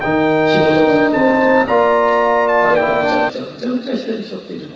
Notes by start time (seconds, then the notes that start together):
0.00 D#3 D#4 A#4 G5
0.61 D#4
0.86 D4
1.12 C4 C5 A5
1.66 A#3 F4 D5 A#5
2.48 A5
2.75 E4 G5
3.04 D4